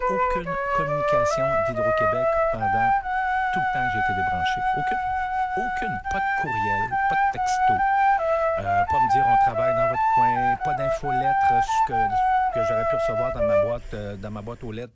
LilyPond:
\new Staff \with { instrumentName = "flute" } { \time 4/4 \tempo 4 = 139 b'4 cis''4 d''4 e''4 | dis''4 e''4 g''4 fis''4~ | fis''1~ | fis''2 g''4 a''4 |
g''4 fis''4 g''4 e''4 | f''8 a''8 g''4 e''4 a''4 | g''8 fis''8 e''8 fis''8 g''4 a''8 g''8 | fis''4 e''2 d''4 | }